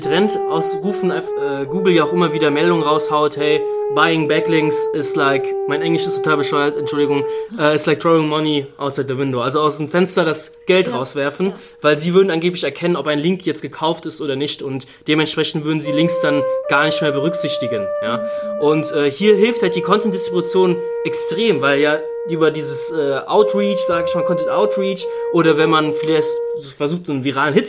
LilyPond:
\new Staff \with { instrumentName = "horn" } { \time 4/4 \tempo 4 = 72 g'4 fis'8 gis'8 a'2 | gis'4 a'4 g'2 | a'4 ais'2.~ | ais'1~ |
ais'2. c''4 | d''2. ais'4~ | ais'1 | c''2 ais'8 a'8 ais'4 | }